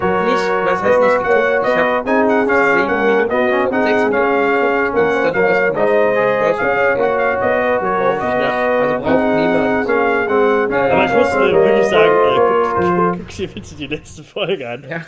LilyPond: <<
  \new Staff \with { instrumentName = "trumpet" } { \time 4/4 \tempo 4 = 146 cis''2 dis''8 e''8 fis''4 | dis''4 gis''8 fis''8 f''4 fis''4 | dis''4 fis''4 f''2 | fis''4 f''4 dis''2 |
f''4 fis''8 f''8 dis''4 cis''4 | dis''2 fis''2 | f''4 fis''4 f''2 | dis''2 cis''4 c''4 | }
  \new Staff \with { instrumentName = "horn" } { \time 4/4 ais'2 b'4 cis''4 | b'4 gis'2 ais'4 | fis'4 gis'2. | ais'8 c''8 cis''4 c''2 |
cis''2~ cis''8 b'8 ais'4 | b'2 gis'2~ | gis'2. cis''4~ | cis''4 c''4. ais'4 a'8 | }
  \new Staff \with { instrumentName = "trombone" } { \time 4/4 fis'1~ | fis'4 dis'4 cis'2 | b8 cis'8 dis'4 cis'2~ | cis'4 ais4 dis'4 gis'4~ |
gis'4 fis'2.~ | fis'2 dis'2 | cis'4 c'4 cis'8 dis'8 cis'8 c'8 | ais4 f'2. | }
  \new Staff \with { instrumentName = "tuba" } { \time 4/4 fis2 b4 ais4 | b4 c'4 cis'4 ais4 | b4 c'4 cis'2 | ais4 fis4 gis2 |
cis'4 ais4 b4 fis4 | b2 c'2 | ais4 gis4 cis'8 c'8 ais8 gis8 | g4 a4 ais4 f4 | }
>>